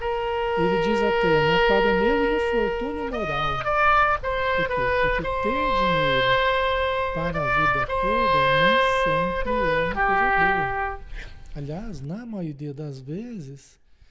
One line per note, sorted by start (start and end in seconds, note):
0.00 3.12 A#4
3.12 3.64 D#5
3.64 4.17 D5
4.23 4.68 C5
4.68 5.21 B4
5.23 7.33 C5
7.33 7.86 D5
7.88 9.45 C5
9.45 9.95 B4
9.95 11.00 G4